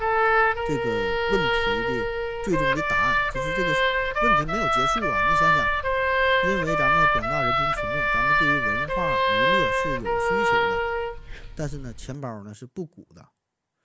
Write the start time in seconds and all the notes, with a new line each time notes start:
0.00 A4
0.55 A#4
2.52 C5
2.76 D5
3.34 C5
4.14 D5
4.47 E5
5.01 D5
5.83 C5
6.66 D5
7.21 E5
7.76 D5
8.88 C5
10.04 A#4